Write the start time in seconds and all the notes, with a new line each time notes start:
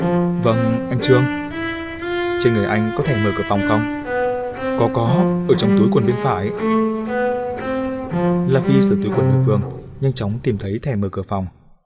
0.00 F3
0.49 C4
1.01 D4
1.50 E4
1.99 F4
3.03 E4
3.54 D4
4.05 B3
4.56 C4
5.06 F3
5.58 G3
6.08 G#3
6.60 A3
7.07 B3
7.60 C4
8.11 F3
8.62 G3
9.12 C3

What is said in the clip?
Vâng, anh Trương. Trên người anh có thể mở cửa phòng không? Có có, ở trong túi quần bên phải. La Phi sửa túi quần đối phương, nhanh chóng tìm thấy thẻ mở cửa phòng.